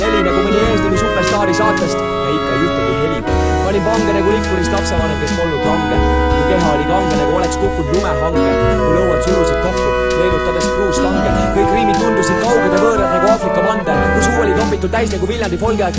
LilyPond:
<<
  \new Staff \with { instrumentName = "flute" } { \time 4/4 \tempo 4 = 130 e''4 dis''2 cis''4 | e''2. fis''4 | gis''1 | fis''1~ |
fis''4 dis''4 e''4 dis''4 | e''4 dis''2. | e''4 g''4 c''4 d''4 | e''4 d''8. c''16 b'4 a'4 | }
  \new Staff \with { instrumentName = "oboe" } { \time 4/4 dis''8 cis''4. c''4 gis'4 | cis''2. b'4~ | b'1~ | b'1~ |
b'2 cis''4 b'4~ | b'1~ | b'2 a'4 g'8 f'8 | e'4 a'4 g'2 | }
  \new Staff \with { instrumentName = "clarinet" } { \time 4/4 e'8 gis'8 a'8 dis'8 gis'8 fis'8 e'4 | gis'2 a'4 fis'4 | e'1 | dis'1~ |
dis'4 gis'4 fis'2 | gis'4 fis'2. | b4 e'2 d'4 | c'4 a4 b8 c'8 d'4 | }
  \new Staff \with { instrumentName = "bassoon" } { \time 4/4 cis'4 fis4 gis4 cis4~ | cis4 cis'2 dis'4 | e'2 e2 | b1~ |
b2 ais4 b4 | e4 b2. | g8 fis8 e4 a4 b4 | c'4 fis4 g4 d4 | }
>>